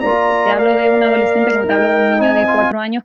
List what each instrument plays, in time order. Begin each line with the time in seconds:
0.00 tuba A#3, trombone F4, horn D5, trumpet A#5
0.57 trombone A#4, trumpet F5
1.64 tuba D#4, horn D#5, trumpet G5
2.17 tuba C4, trombone D#4, trumpet G#5
2.47 trombone F4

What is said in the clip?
Eh, te hablo de un adolescente como te hablo de un niño de cuatro años